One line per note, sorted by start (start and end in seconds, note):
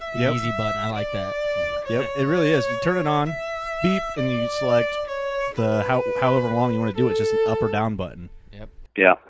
0.00 0.92 E5
0.95 1.85 D5
1.85 3.23 C#5
3.26 4.16 E5
4.16 5.07 D5
5.07 5.53 C#5
5.56 6.94 B4
6.94 7.86 A4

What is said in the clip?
The Yep. easy button. I like that. Yep, it really is. You turn it on, beep, and you select the how however long you want to do it. It's just an up or down button Yep. Yeah.